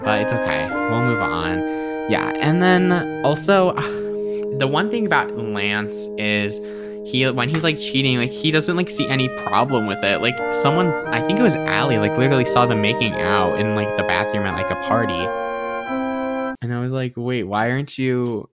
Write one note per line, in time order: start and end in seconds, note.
0.00 0.69 C4
0.00 0.71 D#4
0.00 0.70 C5
0.00 0.68 G#5
0.68 1.39 D4
0.68 1.39 F4
0.68 3.44 A#4
0.68 1.37 F5
1.39 10.35 D#4
1.39 2.75 D#4
1.39 3.46 G5
2.75 3.44 D#3
3.44 10.34 G#3
3.44 10.34 B4
3.44 8.96 G#5
8.96 9.65 D#5
9.68 11.05 F5
10.34 11.02 A#3
10.34 11.03 D4
10.34 13.11 A#4
11.02 12.40 D#3
11.02 14.48 D#4
11.02 12.43 G5
12.43 13.12 G3
12.43 13.11 A#5
13.11 14.50 G#3
13.11 14.49 C5
13.11 15.17 G#5
14.49 14.85 C#4
14.49 15.85 F4
14.49 15.88 C#5
14.85 15.19 C4
15.17 15.88 A#3
15.17 16.55 G5
15.85 16.55 C4
15.85 16.54 E4
15.85 16.55 C5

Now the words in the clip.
But it's okay. We'll move on. Yeah, and then also the one thing about Lance is he when he's like cheating, like he doesn't like see any problem with it. Like someone, I think it was Allie, like literally saw them making out in like the bathroom at like a party. And I was like, "Wait, why aren't you?